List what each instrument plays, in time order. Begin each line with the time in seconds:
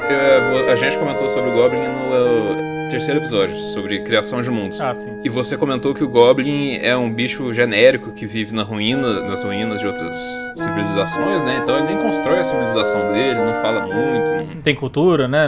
0.00 tuba A#3, trombone D4, horn A#4, trumpet F5
0.28 tuba G#3
0.55 tuba G3, trombone D#4, trumpet D#5
0.81 trumpet F5
1.11 tuba G#3, horn C5
1.67 tuba A#3, trombone D4, horn A#4
2.22 tuba D#3, trombone D#4, trumpet G5
3.32 tuba G#3, horn B4, trumpet G#5
8.90 tuba B3, trumpet F#5
10.55 tuba E3, trombone E4, trumpet G#5
11.11 tuba D4, trombone F4, horn A#4
11.67 trombone D#4, tuba D#4, trumpet G5
11.97 tuba D4
12.25 tuba C4, horn C5
12.49 tuba A#3
12.77 tuba G#3, trumpet F5
13.34 tuba A#3, trombone D4, horn A#4
13.89 tuba D#3, trombone A#3, trumpet G5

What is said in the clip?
Eu, a gente comentou sobre o Goblin no terceiro episódio, sobre criação de mundos. Ah, sim. E você comentou que o Goblin é um bicho genérico que vive na ruína, nas ruínas de outras civilizações, né? Então ele nem constrói a civilização dele, não fala muito. Não, não tem cultura, né?